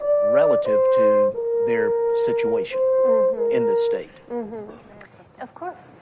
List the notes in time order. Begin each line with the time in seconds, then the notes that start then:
0.00 D5
0.64 C5
1.34 A#4
2.70 C5
3.36 A#4